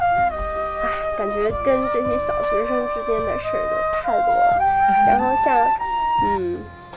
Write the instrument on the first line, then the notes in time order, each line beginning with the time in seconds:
flute
0.00 F5
0.29 D#5
1.49 D5
3.42 D#5
4.03 F5
4.59 G5
5.18 A5
5.78 A#5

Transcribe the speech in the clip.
唉，感觉跟这些小学生之间的事儿都太多了。然后像，嗯，